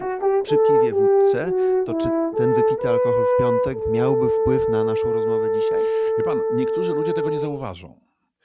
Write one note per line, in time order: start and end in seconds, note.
0.00 0.21 F#4
0.21 0.44 G4
0.48 0.91 A4
0.91 1.37 G4
1.43 1.86 F#4
1.86 2.32 E4
2.32 2.78 A4
2.78 3.71 B4
3.71 7.67 A4